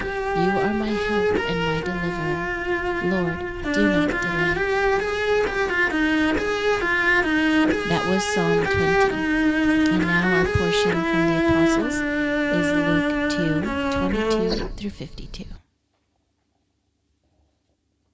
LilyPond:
\new Staff \with { instrumentName = "cello" } { \time 4/4 \tempo 4 = 132 g'2 gis'4 ais'4 | f'1 | d'4 f'4 g'4 gis'4 | g'8 f'8 dis'4 gis'4 f'4 |
dis'4 gis'2 g'4 | dis'2 f'8 fis'8 gis'4 | e'2 d'2~ | d'2 cis'4 a4 | }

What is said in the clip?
You are my help and my deliverer. Lord, do not delay. That was Psalm 20. And now our portion from the Apostles is Luke 2 22 through 52.